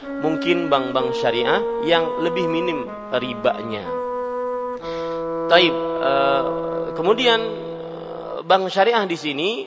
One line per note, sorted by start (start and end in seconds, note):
0.00 0.95 C#4
0.98 1.92 A#3
1.92 2.85 B3
2.85 3.81 G#3
3.83 4.78 B3
4.79 8.36 E3